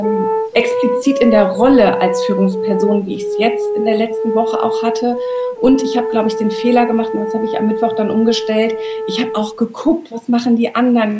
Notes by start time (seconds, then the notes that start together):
0.01 A4
0.53 B4
1.03 C#5
1.53 B4
2.51 A4
3.06 G#4
4.05 A4
5.09 B4
5.56 A4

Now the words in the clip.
explizit in der Rolle als Führungsperson, wie ich es jetzt in der letzten Woche auch hatte. Und ich habe, glaube ich, den Fehler gemacht, und das habe ich am Mittwoch dann umgestellt. Ich habe auch geguckt, was machen die anderen.